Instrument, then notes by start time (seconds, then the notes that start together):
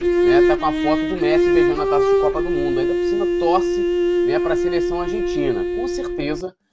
viola
0.01 F4
0.58 D#4
1.18 F4
1.75 G4
2.34 F4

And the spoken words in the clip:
né, tá com a foto do Messi beijando a taça de Copa do Mundo. Ainda por cima torce né, para a seleção argentina. Com certeza